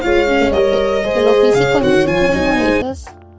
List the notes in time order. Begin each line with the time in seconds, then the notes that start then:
0.00 G#3 F4 C#5 F5
0.27 C#4
0.52 G3 A#4 D#5
1.04 G#3 G#4 C5
1.53 C#3 C#5 F5
1.80 D#3 F#4 F#5
2.05 F3 F4 G#5
2.32 F#3 D#4
2.57 G#3 C5